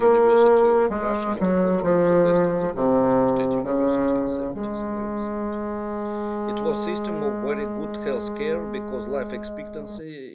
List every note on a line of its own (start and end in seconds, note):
0.00 0.89 A#3
0.89 1.35 G#3
1.40 1.82 F#3
1.82 2.73 F3
2.75 3.63 C3
3.63 4.53 C#3
4.53 9.99 G#3